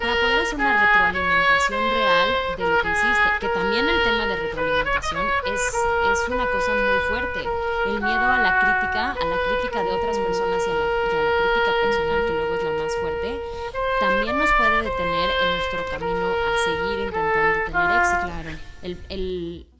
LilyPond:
\new Staff \with { instrumentName = "oboe" } { \time 4/4 \tempo 4 = 105 ais'4 gis'4 cis''4 c''4~ | c''8 ais'8 gis'4 ais'2 | b'8 cis''16 dis''16 cis''8 b'8 ais'4 b'4~ | b'4 ais'4 fis'2 |
b'4 ais'2.~ | ais'1 | c''4 d''4 c''2 | ais'2 a'4 f'4 | }